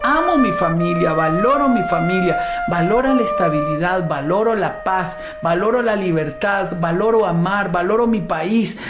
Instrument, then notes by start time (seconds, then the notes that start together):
flute
0.00 D5
0.76 D#5
1.51 F5
3.04 D5
3.79 D#5